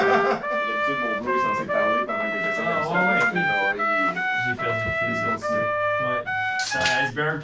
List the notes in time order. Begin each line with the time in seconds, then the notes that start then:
0.00 G4
0.42 D5
1.26 C5
1.68 D5
2.07 E5
2.93 F5
3.34 G5
3.77 E5
4.14 F#5
4.57 E5
5.41 D5
6.25 F#5
6.69 G#5